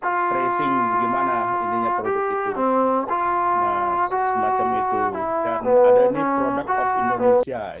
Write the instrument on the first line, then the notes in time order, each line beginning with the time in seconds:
trombone
0.02 F4
2.04 G4
2.55 C4
3.09 F4
4.10 F#4
5.13 E4
5.63 B3
6.13 C#4
6.67 F#4
7.18 B3